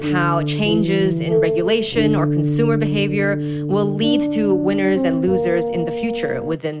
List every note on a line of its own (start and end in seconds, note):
0.00 0.64 D3
0.64 1.27 E3
1.27 1.91 A3
1.94 4.02 D3
4.02 4.95 D4
4.95 5.27 C4
5.27 6.55 A#3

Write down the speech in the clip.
how changes in regulation or consumer behavior will lead to winners and losers in the future within